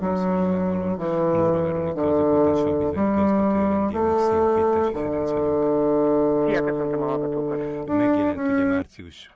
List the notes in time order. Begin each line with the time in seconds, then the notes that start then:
0.00 F#3
0.97 E3
1.94 D3
2.95 G3
3.93 A3
4.93 D3
7.86 D4
8.35 C#4